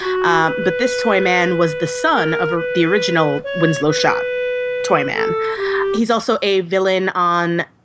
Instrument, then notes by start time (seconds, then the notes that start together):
clarinet
0.00 F#4
0.43 B4
2.13 A#4
2.56 B4
3.43 C#5
3.87 B4
5.14 A4
5.57 G4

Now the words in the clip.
Um, but this Toyman was the son of a, the original Winslow Schott Toyman. He's also a villain on